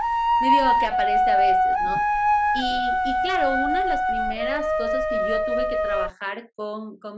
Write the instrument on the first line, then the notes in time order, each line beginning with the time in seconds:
flute
0.00 A#5
0.88 F#5
1.75 G#5
2.60 F#5
4.35 D#5